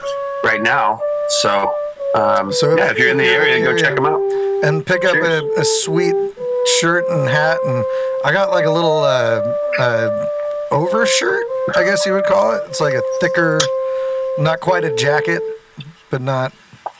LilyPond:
\new Staff \with { instrumentName = "horn" } { \time 4/4 \tempo 4 = 123 cis''2 d''2 | cis''4 b'4 a'2 | g'2 c''8 b'8 a'4 | g'4 b'4 c''2~ |
c''4 d''4 dis''4 d''4~ | d''2 c''4 ais'8 c''8 | d''2 c''2~ | c''2 a'2 | }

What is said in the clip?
right now. So, um, So if- yeah, if you're in the you're in area, go check them out. and pick up a, a sweet shirt and hat and i got like a little uh, uh, over shirt i guess you would call it it's like a thicker not quite a jacket but not